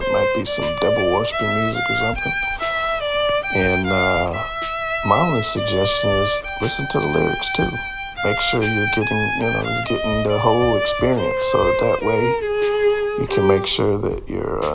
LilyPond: \new Staff \with { instrumentName = "violin" } { \time 4/4 \tempo 4 = 140 c''4 d''2 e''4 | f''4 g''4 e''4 d''4 | g''4 f''4 e''2~ | e''4 d''2 g''4~ |
g''2. f''4 | g''4 gis''4 g''8 f''8 dis''4 | d''2 c''2 | ais'4 gis'2 g'4 | }